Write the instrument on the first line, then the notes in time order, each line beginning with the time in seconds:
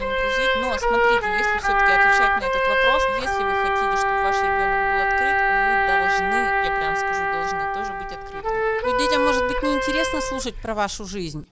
oboe
0.00 C5
0.81 A#4
1.21 G#4
1.62 G4
2.41 C5
3.24 G4
8.43 A4
8.82 B4
9.61 C5